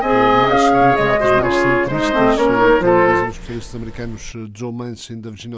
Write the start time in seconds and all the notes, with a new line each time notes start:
0.00 C4 G#4 D#5 G#5
0.46 C#4 F5
0.73 C#5
0.96 G#3 D#5
1.19 F#4 C5
1.41 C#3 F4 G#4 C#5
1.87 G#3 D#4 C5 D#5
2.13 A3 C4
2.36 A#3 C#4 A#4 C#5
2.57 D#4
2.79 F3 F4 A4 C5